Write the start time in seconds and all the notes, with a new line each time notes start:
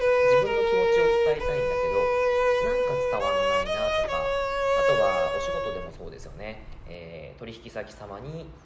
0.00 B4
0.45 A#4
1.39 B4
3.19 C#5
3.65 D#5
4.07 C#5